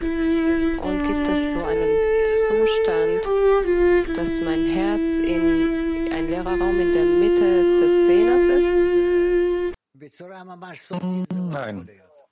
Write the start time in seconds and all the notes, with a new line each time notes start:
0.01 E4
0.83 D4
1.63 A4
3.24 G4
3.64 F4
4.06 E4
6.46 F4